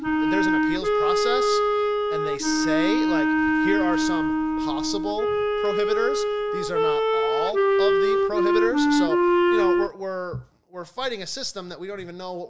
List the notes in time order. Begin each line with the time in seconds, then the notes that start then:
0.00 D#4
0.80 G#4
2.39 D#4
5.14 G#4
6.72 A4
7.52 G4
8.32 F4
8.70 D4
9.07 F4